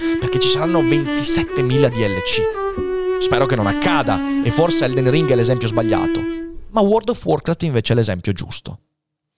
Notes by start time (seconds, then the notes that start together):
0.00 E4
0.19 F#4
0.62 E4
1.04 D4
1.26 E4
1.48 F#4
1.70 A4
1.91 B4
2.32 A4
2.54 G4
2.73 F#4
3.60 D4
4.03 C#4
4.47 D4
4.66 E4
4.87 F#4
5.70 E4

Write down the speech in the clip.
perché ci saranno 27.000 DLC. Spero che non accada, e forse Elden Ring è l'esempio sbagliato, ma World of Warcraft invece è l'esempio giusto.